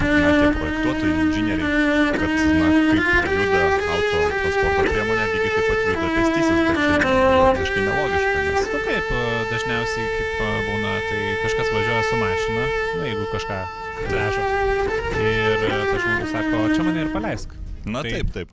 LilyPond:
\new Staff \with { instrumentName = "cello" } { \time 4/4 \tempo 4 = 111 d'4 dis'2 d'4 | dis'4. f'8 g'4 gis'4 | g'4 a'2 e'4~ | e'8 d'8 c'4 g'2 |
a'1~ | a'1~ | a'2 g'4. a'16 ais'16 | a'4 g'8 f'8 dis'2 | }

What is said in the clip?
na, tie projektuotojai, inžinieriai, kad, na, kaip juda auto transporto priemonė, lygiai taip pat juda pėstysis, bet čia yra visiškai nelogiška, nes... Nu kaip, e, dažniausiai kaip e, būna, tai kažkas važiuoja su mašina, nu jeigu kažką veža. Ir e, tas žmogus sako, čia mane ir paleisk. Na tai taip, taip.